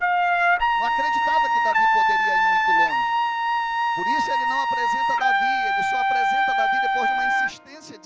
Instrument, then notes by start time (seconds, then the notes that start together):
trumpet
0.00 F5
0.59 A#5
1.74 A5
2.88 A#5
5.20 G5